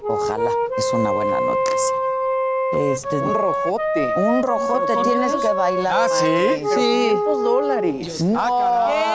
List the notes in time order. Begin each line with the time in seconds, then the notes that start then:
0.00 G#4
0.33 A#4
0.69 C5
3.01 C#5
3.76 D#5
4.44 C#5
5.91 C5
6.59 G#4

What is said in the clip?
Ojalá. Es una buena noticia. Este, Un rojote. Un rojote, tienes ¿500? que bailar. Ah, ¿sí? Sí. 500 dólares. No, Ah,